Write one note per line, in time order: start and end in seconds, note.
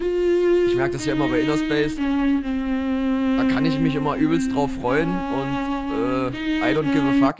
0.00 0.97 F4
0.98 1.96 D#4
1.97 2.42 C#4
2.42 4.86 C4
4.86 6.32 C#4
6.33 6.82 D#4
6.82 7.31 C#4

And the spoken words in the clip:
Ich merke das ja immer bei Inner Space. Da kann ich mich immer übelst drauf freuen und äh, I don't give a fuck.